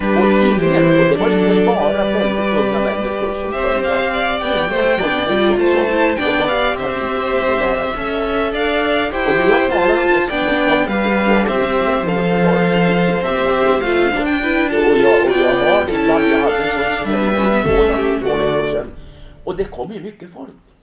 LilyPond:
<<
  \new Staff \with { instrumentName = "violin" } { \time 4/4 \tempo 4 = 102 b'4 c''4 d''2~ | d''2 e''8 f''4 g''8~ | g''4. a''4 g''8 f''8 e''8~ | e''2~ e''8 f''4 g''8~ |
g''8 a''4 g''4 f''4 e''8~ | e''8 f''2 e''4 f''8~ | f''16 g''8. a''4 g''4 a''8 g''8 | f''4 e''2 d''4 | }
  \new Staff \with { instrumentName = "violin" } { \time 4/4 g'2 a'4 b'4~ | b'2 c''4 d''4 | c''8 d''4 c''4 d''4 c''8~ | c''4. e''4 d''4 c''8~ |
c''4. d''4 b'4 c''8~ | c''1~ | c''8 b'8 a'4 d''4 a'4~ | a'4 b'4 a'8 g'8 fis'4 | }
  \new Staff \with { instrumentName = "viola" } { \time 4/4 d'4 e'4 d'4 g'4~ | g'1~ | g'8 d'8 f'4 e'8 d'8 g'4~ | g'4. a'2 g'8~ |
g'8 f'4 d'4 g'4.~ | g'8 a'2 g'4 f'8 | d'8 e'8 f'2 e'4 | d'4. cis'16 b16 cis'4 a4 | }
  \new Staff \with { instrumentName = "cello" } { \time 4/4 g4 e4 fis4 g4~ | g2 c'4. b8 | a8 b8 g8 a4 b4 c'8~ | c'4. cis'4 d'4 e'8~ |
e'8 f'4 b4 g4 c'8~ | c'8 f2 c'4 a8 | d'4. f'8 b4 cis'4 | d'4 g4 a4 d4 | }
>>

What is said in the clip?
Och ingen, och det var inte bara väldigt unga människor som sjöng där, ingen kunde en sån sång och de hade inte tid att lära in någon. Och när jag talar om Jesu tillkommelse, för jag har ju en serie om Uppenbarelseboken på mina CD-skivor, och jag, och jag har det ibland, jag hade en sån serie nere i Småland för två veckor sedan, och det kommer ju mycket folk.